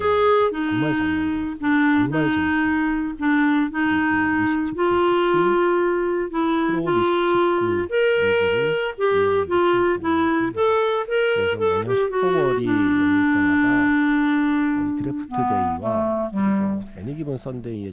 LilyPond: \new Staff \with { instrumentName = "clarinet" } { \time 4/4 \tempo 4 = 114 gis'4 dis'2 d'4 | dis'2 d'4 dis'4~ | dis'4 f'2. | e'4 f'2 ais'4~ |
ais'4 g'4 f'4 e'4 | a'4 ais'4 a'8 g'8 fis'4 | d'1~ | d'4 b4 a4 g4 | }